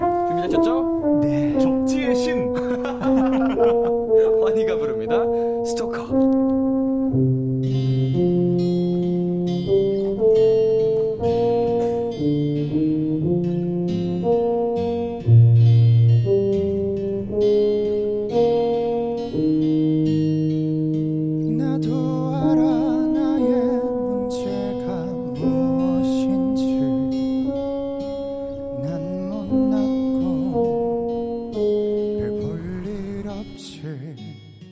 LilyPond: \new Staff \with { instrumentName = "tuba" } { \time 4/4 \tempo 4 = 59 f'8 e'8 d'8 c'8 b4 c'8 ais8 | a4 ais4 c'4 c4 | f4. g8 a4 ais4 | d8 dis8 f4 ais4 ais,4 |
g4 gis4 ais4 dis4~ | dis2 dis'4 b4~ | b4 c'2 cis'4~ | cis'4 c'4 ais4 gis4 | }